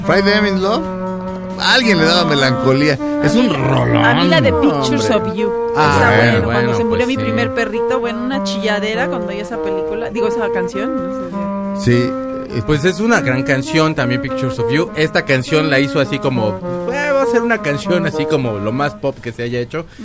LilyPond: \new Staff \with { instrumentName = "bassoon" } { \time 4/4 \tempo 4 = 101 g4 fis2 g4 | c'4 d'4 dis'8 d'8 c'8 ais8 | a4 ais4 dis4 ais4 | c'4 ais8 gis8 g4 f4 |
dis4 ais4 c'4 g4 | c'4 gis4 cis'4 dis'8 cis'8 | c'8 ais8 gis4 cis'4 gis8 fis8 | f4 ais8 gis8 g8 dis8 gis4 | }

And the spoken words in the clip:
Friday I'm in Love. A alguien le daba melancolía. Es un rolón. A mí la de Pictures hombre. of You. Ah, bueno, bueno, cuando bueno, se murió pues mi sí. primer perrito, bueno, una chilladera cuando oí esa película, digo esa canción, no sé. Sí. Pues es una gran canción también, Pictures of You. Esta canción la hizo así como, pues, va a ser una canción así como lo más pop que se haya hecho.